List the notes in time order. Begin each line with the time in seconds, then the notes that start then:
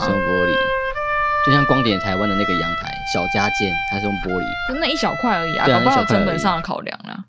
0.00 C5
0.94 D5
1.89 E5
2.84 G5
4.28 F5
4.73 E5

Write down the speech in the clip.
是用玻璃。就像光点台湾的那个阳台小加建，它是用玻璃，可是那一小块而已啊，搞不好有成本上的考量啊。